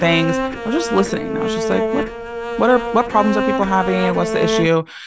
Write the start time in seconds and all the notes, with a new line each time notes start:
0.00 C4
0.53 A#3
1.07 A3
2.07 A#3
3.11 C4
3.63 A#3
4.14 A3